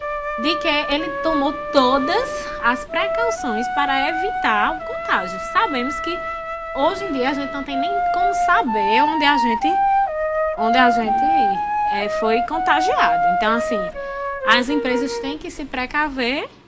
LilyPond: \new Staff \with { instrumentName = "flute" } { \time 4/4 \tempo 4 = 125 d''2 cis''4 d''4~ | d''2 e''4 fis''4~ | fis''2 e''2~ | e''1 |
f''2 a''4 ais''4 | g''4 dis''4 f''4 g''4 | gis''4 dis''8 f''8 fis''4 f''4 | dis''4 cis''4 c''8 ais'4. | }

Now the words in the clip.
de que ele tomou todas as precauções para evitar o contágio. Sabemos que hoje em dia a gente não tem nem como saber onde a gente, onde a gente é, foi contagiado. Então, assim, as empresas têm que se precaver